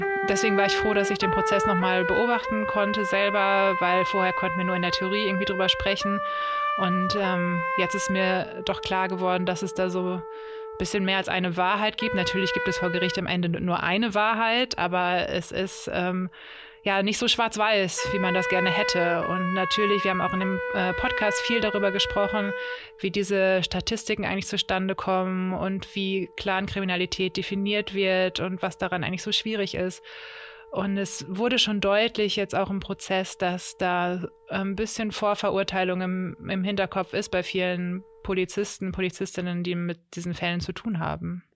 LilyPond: \new Staff \with { instrumentName = "trumpet" } { \time 4/4 \tempo 4 = 50 g'4 a'8 b'8 c''2~ | c''4 d''4 c''4 a'4~ | a'2 b'4 a'4~ | a'2. b'4 |
cis''4 b'2 a'4~ | a'1~ | a'1~ | a'1 | }